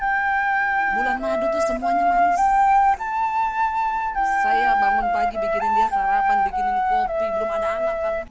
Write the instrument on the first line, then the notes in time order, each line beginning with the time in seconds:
flute
0.00 G5
1.19 E5
1.81 F5
2.36 G5
2.98 A5
4.14 G5
5.01 F5
5.34 E5
5.59 A5
5.90 G5
6.51 F#5
7.07 E5